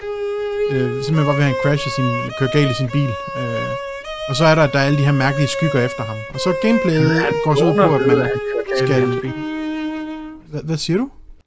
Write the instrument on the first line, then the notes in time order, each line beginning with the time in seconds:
violin
0.00 G#4
1.13 C#5
1.44 C5
1.74 C#5
2.29 D#5
2.88 C#5
4.04 D#5
4.59 C#5
6.34 C5
6.93 A#4
7.49 G#4
8.66 G4
9.25 D#4